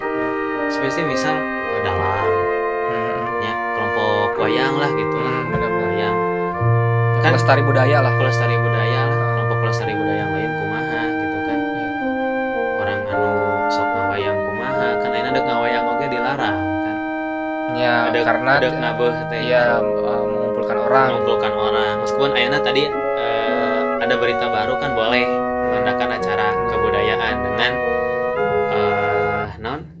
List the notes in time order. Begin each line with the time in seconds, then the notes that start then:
0.00 D#4 G4 A#4 D#5
0.56 D4
1.06 C4 C5
1.64 A#3
2.18 A3 F4
3.25 A#3 A#4 D5
4.36 D#3 G4 C5
5.45 F3 F4 A4
6.53 A#4 D5
6.59 A#2
9.81 D#3 D#4 G5
10.91 D#4
11.46 D4
11.99 C4 C5
12.53 A#3
13.07 G#3 D4 F5
13.65 A#4
13.91 A#3
14.17 G3 D#4 D#5
14.70 G#3 F5
15.28 A#3 D4
16.36 D#4 G5
18.55 D#3
19.63 G#3 C5 D#5
20.72 G#4
22.90 C#4 C#5 E5
23.46 B3
23.99 A#3 F#4 F#5
25.06 B3 B4 D#5
26.17 F#3 A#4 C#5
27.26 B3 B4 D#5
27.81 A#3
28.35 G#3 G#4 F5